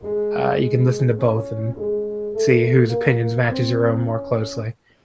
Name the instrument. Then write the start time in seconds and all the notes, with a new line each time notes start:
tuba
0.02 G#3
1.18 C#4
1.77 G#3
2.34 A3
2.89 A#3
3.49 C4
4.06 C#4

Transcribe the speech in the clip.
Uh, you can listen to both and see whose opinions matches your own more closely.